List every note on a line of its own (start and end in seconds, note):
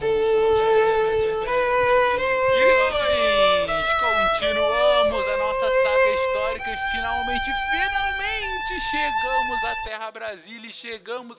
0.01 1.46 A4
1.46 2.17 B4
2.17 2.90 C5
2.91 3.64 D5
3.67 4.40 E5
4.41 5.11 D5
5.11 6.58 C5
6.58 8.40 G5
8.40 9.86 A5